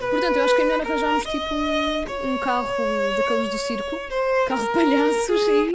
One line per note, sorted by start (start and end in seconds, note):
0.00 0.81 B4
0.84 1.24 A#4
1.25 2.06 D#5
2.07 4.09 C#5
4.09 4.49 C5
4.49 5.28 A#4
5.28 5.68 G#4